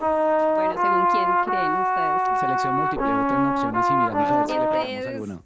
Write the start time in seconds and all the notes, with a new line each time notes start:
0.00 D#4
0.75 F4
1.46 F#4
2.99 C#4
3.73 F4
4.11 D4
4.48 D#4